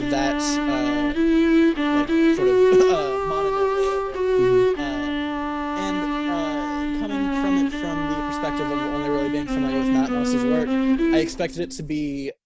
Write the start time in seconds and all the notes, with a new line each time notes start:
0.00 D4
1.14 E4
1.76 D4
2.08 E4
2.36 F#4
2.94 G4
4.14 F#4
4.76 D4
7.09 C#4
7.71 D4
9.46 C4
10.07 B3
10.66 C4
10.98 E4